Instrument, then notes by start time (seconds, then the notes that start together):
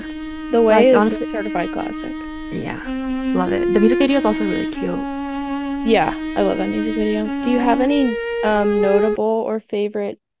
viola
0.00 D#4
2.83 C4
3.45 F4
4.09 D#4
4.73 C#4
6.01 D#4
7.24 C#4
7.88 A#4
8.52 G#4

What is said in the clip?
classics. The Way Like is a honestly, certified classic. yeah. Love it. The music video is also really cute. Yeah, I love that music video. Do you have any um notable or favorite